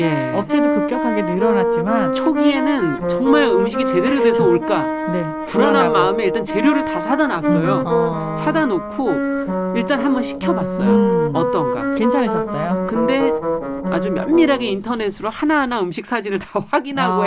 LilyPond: \new Staff \with { instrumentName = "bassoon" } { \time 4/4 \tempo 4 = 130 dis'4 d'4 dis'4 ais4 | c'4 d'8 dis'8 f'8 f8 ais4 | c'4 ais4 dis'2 | dis2 dis'2 |
d'8 c'8 ais8 gis2 cis'8~ | cis'8 fis4 cis4 fis4 ais8~ | ais8 b4 cis'8 b8 a8 gis8 fis8 | e8 dis8 e8 cis8 fis4 b,4 | }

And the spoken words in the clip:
예. 업체도 급격하게 늘어났지만 초기에는 정말 음식이 제대로 돼서 그렇죠. 올까 네. 불안한 불안하고. 마음에 일단 재료를 다 사다 놨어요. 음. 어. 사다 놓고 일단 한번 시켜봤어요. 음. 어떤가? 괜찮으셨어요? 근데 아주 면밀하게 인터넷으로 하나하나 음식 사진을 다 확인하고 아.